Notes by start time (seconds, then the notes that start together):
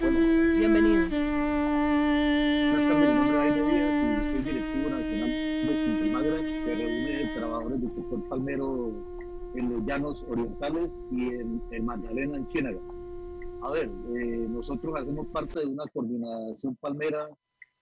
0.00 E4
1.10 D4
4.44 D#4
7.78 F4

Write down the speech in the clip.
Bueno. Bienvenido. Buenas tardes, mi nombre es Jaime Díaz y soy directivo nacional de Sintrimagra, que reúne trabajadores del sector palmero en los llanos orientales y en, en Magdalena, en Ciénaga. A ver, eh, nosotros hacemos parte de una coordinación palmera